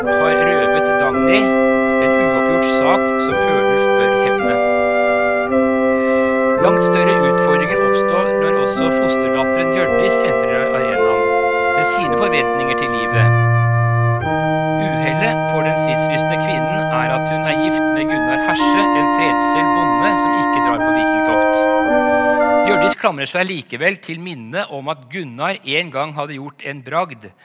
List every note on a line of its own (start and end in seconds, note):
0.00 1.09 B3
0.00 6.57 G4
0.00 1.12 D5
0.00 1.12 G5
1.12 3.30 C4
1.12 3.29 C5
1.12 3.30 E5
3.29 4.40 G3
3.29 4.38 B4
3.29 4.39 G5
4.39 5.48 B3
4.39 5.50 D5
4.39 5.48 F5
5.48 6.57 C4
5.48 7.67 C5
5.48 6.60 E5
6.57 7.68 F3
6.57 7.66 A4
6.57 8.75 D5
7.67 8.75 G3
7.67 10.97 G4
7.67 8.76 B4
8.75 9.84 C4
8.75 12.04 C5
8.75 10.92 E5
9.87 10.93 A#3
10.92 12.02 A3
10.92 14.23 F4
10.92 12.01 F5
12.02 13.12 A#3
12.02 21.30 A#4
12.02 14.20 D5
13.12 14.21 A#2
14.20 17.48 D#3
14.20 18.58 D#4
14.20 18.02 G5
17.48 18.57 D#4
18.07 18.58 G#5
18.57 20.76 D4
18.57 20.75 F4
18.57 20.76 A#5
20.75 21.85 D#4
20.75 21.87 D#4
20.75 22.40 G5
21.30 21.84 C5
21.84 22.93 B3
21.84 22.93 D4
21.84 22.93 D5
22.40 22.93 F5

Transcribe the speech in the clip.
har røvet Dagny, en uoppgjort sak som Ørnulf bør hevne. Langt større utfordringer oppstår når også fosterdatteren Hjørdis entrer arenaen med sine forventninger til livet. Uhellet for den stridslystne kvinnen er at hun er gift med Gunnar Herse, en fredselv bonde som ikke drar på vikingtokt. Hjørdis klamrer seg likevel til minnet om at Gunnar en gang hadde gjort en bragd